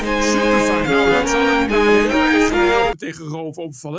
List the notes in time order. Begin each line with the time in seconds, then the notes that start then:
0.00 G#3 D#4 C5 G#5
0.83 C#4 G#4 F5
1.08 B3
1.24 A#3 A#4 G5
1.68 G#3 D#4 G#4 G#5
2.08 D#4 A#4 G5
2.32 G#4
2.51 A#3 F4 A#4 F5
2.73 G4
2.82 G#4